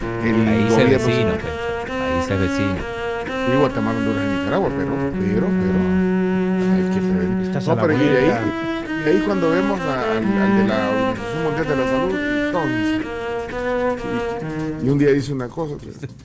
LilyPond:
\new Staff \with { instrumentName = "cello" } { \time 4/4 \tempo 4 = 129 ais,4 ais4 a4 ais4 | c'4 cis'4 ais4 c'4 | cis'2 cis4 fis4~ | fis1~ |
fis4 b4 e'4 dis'4 | cis'4 c'8 a8 g4 c'4 | ais4 c'4 d'4 dis'4 | ais4 b4 ais4 dis4 | }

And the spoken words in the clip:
El Países gobierno se- vecinos, Pencho. Países vecinos. Sí, Guatemala, Honduras y Nicaragua, pero, pero, Ah, pero, no. hay que prevenir. Estás No, a la pero y de ahí, y ahí cuando vemos a- al, al de la Organización Mundial de la Salud, y entonces, y, y un día dice una cosa, pero,